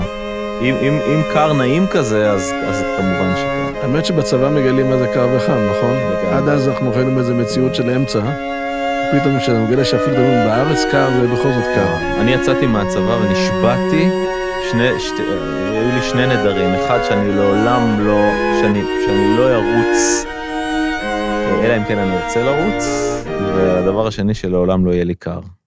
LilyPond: <<
  \new Staff \with { instrumentName = "violin" } { \time 4/4 \tempo 4 = 80 dis''2. f''4~ | f''4 dis''2.~ | dis''2. f''4~ | f''4 dis''8 f''8 fis''4 gis''4~ |
gis''4 ais''2.~ | ais''4 gis''8 fis''8 f''4 fis''4 | gis''4 ais''4 gis''4 fis''4~ | fis''4 f''2 dis''4 | }
  \new Staff \with { instrumentName = "violin" } { \time 4/4 c''2. cis''8 c''8 | cis''4 c''2.~ | c''2. cis''4~ | cis''4 b'4 ais'4 dis''4 |
cis''1 | dis''2 cis''2 | b'4 ais'2. | c''4 ais'4. gis'8 g'4 | }
  \new Staff \with { instrumentName = "viola" } { \time 4/4 gis'1~ | gis'1~ | gis'1~ | gis'2 fis'2 |
f'4 fis'2.~ | fis'4 gis'2 cis'4 | dis'8 f'8 fis'4 f'4 dis'4~ | dis'2 d'4 ais4 | }
  \new Staff \with { instrumentName = "cello" } { \time 4/4 gis2. cis'4 | cis4 gis2.~ | gis2. cis'4~ | cis'4 d'4 dis'8 cis'8 b4 |
cis'4 fis2 fis'8 f'8 | dis'8 cis'8 c'4 cis'8 b8 ais4 | gis4 dis'4 d'4 dis'4 | gis4 ais4 ais,4 dis4 | }
>>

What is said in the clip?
אם, אם, אם קר נעים כזה, אז, אז כמובן שקר. האמת שבצבא מגלים מה זה קר וחם, נכון? לגמרי. עד אז אנחנו חיינו באיזה מציאות של אמצע. פתאום כשאתה מגלה שאפילו תמיד בארץ קר, זה בכל זאת קר. וואו. אני יצאתי מהצבא ונשבעתי, שני, שתי, אה, היו לי שני נדרים, אחד שאני לעולם לא, שאני, שאני לא ארוץ, אה, אלא אם כן אני ארצה לרוץ, והדבר השני שלעולם לא יהיה לי קר.